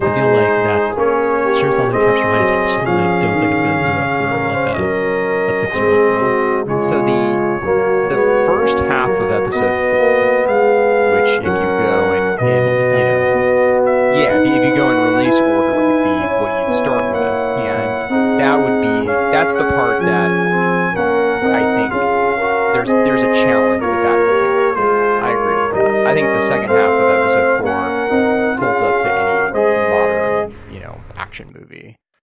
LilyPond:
<<
  \new Staff \with { instrumentName = "trumpet" } { \time 4/4 \tempo 4 = 63 c''4 cis''4 dis''4 f''4~ | f''4 dis''2 cis''4~ | cis''2 dis''4 f''4 | fis''4 dis''4. e''8 fis''4 |
gis''2 fis''2 | f''8 fis''8 gis''4 fis''4 f''4 | dis''4 cis''4 c''8 cis''8 dis''4 | f''4 fis''4 f''4 dis''4 | }
  \new Staff \with { instrumentName = "horn" } { \time 4/4 gis'4. g'8 gis'2~ | gis'8 ais'16 c''16 ais'4 gis'8 fis'8 f'4 | fis'2. gis'4 | ais'4 fis'2 b'4~ |
b'4 cis''2 gis'4~ | gis'2 ais'4 gis'8 ais'8 | c''4 f'8 g'8 gis'8 ais'4. | c''4 ais'4 gis'8 ais'8 c''4 | }
  \new Staff \with { instrumentName = "trombone" } { \time 4/4 dis'4 cis'4 c'4 cis'4~ | cis'2 c'4 gis4 | ais8 b8 cis'8 ais8 b2 | cis'4 b2~ b8 fis'8 |
e'2. dis'4 | cis'4. c'8 cis'8 dis'8 f'8 fis'8 | gis'4 ais'4 f'4 dis'8 cis'8 | c'4 cis'8 dis'8 f'8 fis'8 gis'4 | }
  \new Staff \with { instrumentName = "tuba" } { \time 4/4 gis4 ais4 gis8 fis8 f8 dis8 | cis4 fis4 gis4 cis4 | fis8 gis8 ais8 fis8 b8 ais8 gis4 | fis4 b,4 b4 dis'4 |
e'8 dis'8 cis'8 b8 ais4 c'4 | cis'4 f4 ais8 c'8 cis'4 | c'4 ais4 gis4 g4 | a4 ais8 c'8 cis'4 gis4 | }
>>